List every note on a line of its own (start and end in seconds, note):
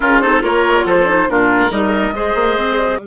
0.00 0.22 C#4
0.00 0.23 C#4
0.00 0.21 F4
0.00 0.19 A#4
0.19 0.42 C4
0.19 0.41 D#4
0.19 0.43 A4
0.19 0.41 C5
0.41 0.85 A#3
0.41 1.05 F4
0.41 0.85 A#4
0.41 0.86 C#5
0.85 1.27 F3
0.85 1.28 A4
0.85 1.29 C5
1.07 1.28 D#4
1.28 1.70 A#2
1.28 1.69 D4
1.28 1.71 F4
1.28 1.71 A#4
1.69 2.12 G3
1.69 2.12 D#4
1.69 2.14 A#4
1.69 2.98 D#5
2.12 2.33 G#3
2.12 2.98 G#4
2.12 2.98 C5
2.34 2.56 A#3
2.56 2.98 C4